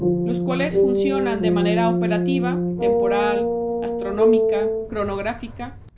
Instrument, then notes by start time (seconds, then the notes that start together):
tuba
0.00 F3
0.72 G3
1.39 F3
2.79 A#3
4.16 A3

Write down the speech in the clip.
los cuales funcionan de manera operativa, temporal, astronómica, cronográfica,